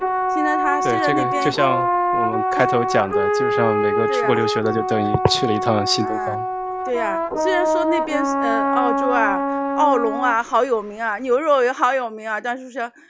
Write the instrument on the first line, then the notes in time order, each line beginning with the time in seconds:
trombone
0.00 F#4
1.57 F4
2.31 F#4
3.10 G#4
4.62 F#4
6.93 E4
7.34 D#4
8.07 C#4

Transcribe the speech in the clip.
现在他虽对，这个然那边就像我们开头讲的，基本上每个出国留学的就等于去了一趟新东啊方了。对呀、虽然说那边是呃澳洲啊、澳龙啊好有名啊，牛肉也好有名啊，但是说